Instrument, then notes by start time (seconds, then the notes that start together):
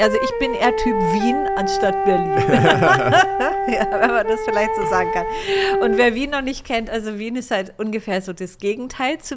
flute
0.00 C5
0.30 A#4
0.62 A4
1.19 G4
4.23 A4
5.44 G4